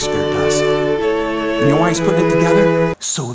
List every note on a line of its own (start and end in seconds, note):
0.00 0.99 D3
0.00 0.97 F#4
0.00 1.95 A4
0.00 0.99 D5
0.97 1.95 A3
0.97 2.94 E4
0.97 1.95 C#5
1.95 2.94 E3
1.95 2.94 G#4
1.95 2.94 B4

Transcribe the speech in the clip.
Spirit does. And you know why He's putting it together? So